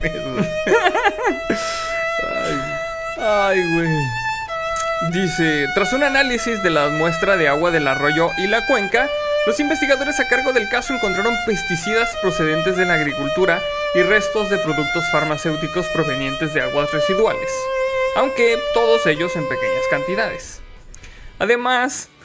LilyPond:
\new Staff \with { instrumentName = "violin" } { \time 4/4 \tempo 4 = 94 dis''2 e''2~ | e''4 fis''8 gis''8 a''4 e''4 | fis''2 e''2 | fis''4 g''4 d''4 g''4~ |
g''4 f''4 g''8 f''8 dis''4 | f''8 dis''8 d''4. dis''8 f''4 | dis''2 d''4 c''4~ | c''4 d''4 c''2 | }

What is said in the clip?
Es, güey. Ay, Ay, güey. Dice, tras un análisis de la muestra de agua del arroyo y la cuenca, los investigadores a cargo del caso encontraron pesticidas procedentes de la agricultura y restos de productos farmacéuticos provenientes de aguas residuales, aunque todos ellos en pequeñas cantidades. Además,